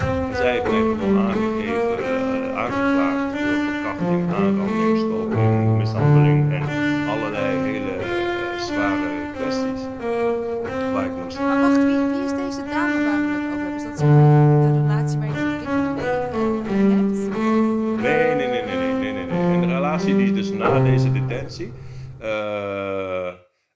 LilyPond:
\new Staff \with { instrumentName = "double bass" } { \time 4/4 \tempo 4 = 90 c'8 b8 a8 g8 a8 ais8 c'4 | cis'4 d'4 f8 g8 a4 | a,4 d4 d'4 c'4 | f'4 d'4 c'4 ais4 |
c'4 cis'2 d'4~ | d'4 d2 d'8 cis'8 | b8 a8 g4 a4 b4 | c'4 f4 g4 c4 | }